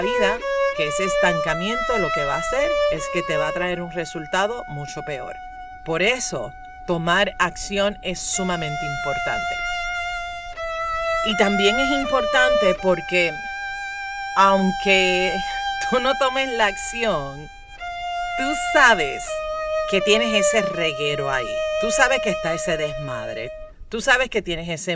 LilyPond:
\new Staff \with { instrumentName = "violin" } { \time 4/4 \tempo 4 = 81 b'8 cis''8 d''4 e''4. d''8 | cis''4 fis''2.~ | fis''2.~ fis''16 f''8.~ | f''2~ f''16 e''4 f''8.~ |
f''16 d''4 g''2~ g''8.~ | g''1 | f''2 dis''4 d''4 | dis''1 | }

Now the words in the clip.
vida que ese estancamiento lo que va a hacer es que te va a traer un resultado mucho peor. Por eso, tomar acción es sumamente importante. Y también es importante porque aunque tú no tomes la acción, tú sabes que tienes ese reguero ahí. Tú sabes que está ese desmadre. Tú sabes que tienes ese